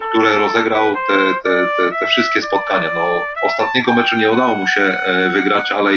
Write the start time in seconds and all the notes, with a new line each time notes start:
0.00 A4
0.73 B4
0.94 C5
1.44 D5
1.91 E5
2.41 D5
3.35 E5
3.59 A5
3.86 G5
4.31 F#5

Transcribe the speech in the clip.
które rozegrał te, te, te, te wszystkie spotkania. No, ostatniego meczu nie udało mu się e, wygrać, ale